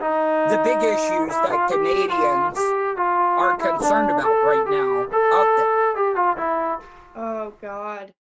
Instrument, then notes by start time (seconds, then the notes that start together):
trombone
0.00 D#4
1.28 E4
1.51 F4
1.71 G4
2.09 F4
2.55 G4
2.97 F4
3.59 E4
3.82 D4
4.23 A4
4.66 G4
5.12 A4
5.95 G4
6.15 F4
6.37 E4